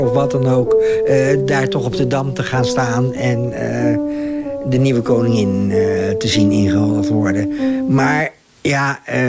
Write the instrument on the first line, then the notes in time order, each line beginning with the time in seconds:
tuba
0.01 B3
0.65 A3
1.25 G3
1.90 F#3
2.54 B3
3.15 C#4
3.79 D4
4.42 C#4
5.05 B3
5.70 A3
6.32 D4
7.58 C4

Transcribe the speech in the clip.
of wat dan ook, eh, daar toch op de dam te gaan staan... en eh, de nieuwe koningin te zien ingehuldigd worden. Maar ja,